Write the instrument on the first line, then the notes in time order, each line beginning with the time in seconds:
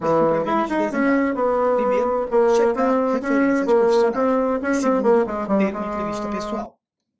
bassoon
0.00 E3
0.45 E4
0.69 D#4
0.91 C#4
1.34 B3
2.30 A#3
2.74 C4
3.21 C#4
3.66 A#3
4.14 C4
4.61 C#4
4.81 C4
5.03 A#3
5.26 G#3
5.47 G3
5.72 G#3